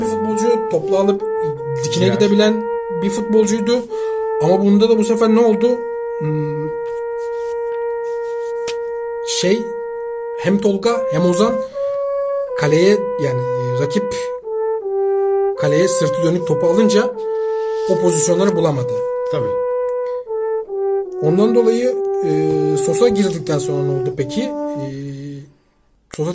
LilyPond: \new Staff \with { instrumentName = "horn" } { \time 4/4 \tempo 4 = 77 a'4 g'8 a'8 ais'2~ | ais'4 a'4 ais'2~ | ais'1~ | ais'2 c''4 cis''4 |
b'2~ b'8 a'8 g'4 | c''4 b'4 a'2 | b'2 a'8 g'8 fis'4 | g'2 fis'4 d'4 | }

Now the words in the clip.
bir futbolcu, toplu alıp dikine Girer. gidebilen bir futbolcuydu. Ama bunda da bu sefer ne oldu? Hmm, Şey hem Tolga hem Ozan kaleye yani e, rakip kaleye sırtı dönük topu alınca o pozisyonları bulamadı. Tabii. Ondan dolayı e, Sosa girdikten sonra ne oldu peki? E, Sosa